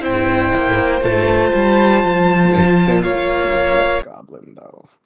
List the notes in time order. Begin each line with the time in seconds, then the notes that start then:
0.00 C4 E4 C5 G5
0.54 A#3
1.01 A3 F4 A5
1.54 G3
2.03 F3
3.02 A#3 C#5 F5